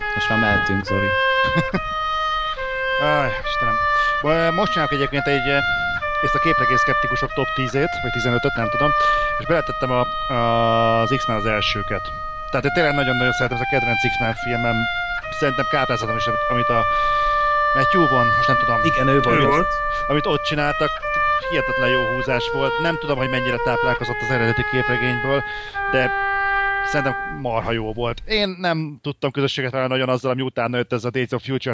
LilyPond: \new Staff \with { instrumentName = "oboe" } { \time 4/4 \tempo 4 = 70 gis'4 c''4 dis''4 c''4 | d''4 dis''4 f''4 d''4~ | d''8 dis''8 f''4 d''4 dis''4~ | dis''2~ dis''8. f''4 g''16~ |
g''8. f''4 dis''4 d''4~ d''16~ | d''1 | dis''8 d''8 c''4 ais'4 c''8 ais'8 | gis'2 g'2 | }